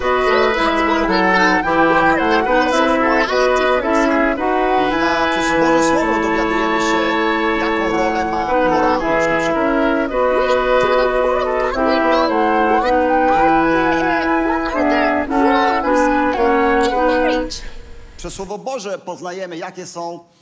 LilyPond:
<<
  \new Staff \with { instrumentName = "flute" } { \time 4/4 \tempo 4 = 110 dis''4 e''4 fis''4 g''4 | fis''4 e''4 dis''4 e''4 | fis''4 gis''2 a''4~ | a''2~ a''8 fis''4.~ |
fis''8 e''2 dis''4.~ | dis''4. e''4 fis''4. | g''4 gis''2 e''4 | fis''4 gis''4 fis''2 | }
  \new Staff \with { instrumentName = "oboe" } { \time 4/4 b'2 a'4 g'4 | c''8 b'4 a'8 b'4 a'8 gis'8 | b'2. cis''4~ | cis''2.~ cis''8 b'8 |
a'8 gis'4 ais'4 b'4.~ | b'4 a'8 g'4 c''4 b'8~ | b'2. gis'4 | a'4 b'4 cis''4 b'4 | }
  \new Staff \with { instrumentName = "clarinet" } { \time 4/4 fis'4 e'4. dis'8 e'4~ | e'8 dis'8 e'4 fis'4 e'4 | fis'4 e'2.~ | e'2.~ e'8 dis'8~ |
dis'8 e'2 fis'4.~ | fis'4. e'2 dis'8~ | dis'8 e'2~ e'8 b4 | cis'4 d'4 cis'4 dis'4 | }
  \new Staff \with { instrumentName = "bassoon" } { \time 4/4 b8 a8 gis4 fis4 e4 | a8 b8 c'4 b4 cis'4 | dis'4 e'4 e4 a4~ | a2.~ a8 b8~ |
b8 e4 cis'4 b4.~ | b4. c'8 b8 a4 b8~ | b8 e4. e'4 d'4 | cis'4 b4 ais4 b4 | }
>>